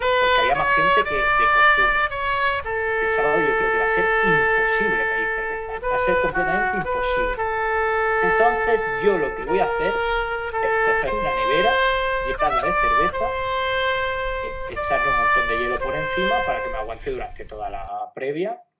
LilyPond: \new Staff \with { instrumentName = "oboe" } { \time 4/4 \tempo 4 = 114 b'4 cis''4 d''2 | cis''4 a'2.~ | a'2. b'4 | fis'4 b'4 a'2~ |
a'2 ais'2 | a'4 c''2~ c''8 d''16 e''16 | d''4 c''2. | d''2 c''2 | }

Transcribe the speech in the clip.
porque había más gente que de costumbre. El sábado yo creo que va a ser imposible pedir cerveza ahí, va a ser completamente imposible. Entonces, yo lo que voy a hacer es coger una nevera, llenarla de cerveza echarle un montón de hielo por encima para que me aguante durante toda la previa.